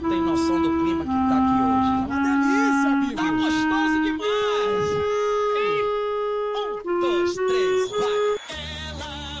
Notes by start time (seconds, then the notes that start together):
0.00 E4
1.03 C4
2.06 C#4
3.13 D#4
4.19 G#4
6.84 F4
7.33 F#4
7.89 G#4